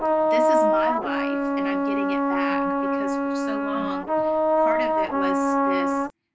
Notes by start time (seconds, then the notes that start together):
0.00 D#4
1.03 C#4
4.07 D#4
5.10 C#4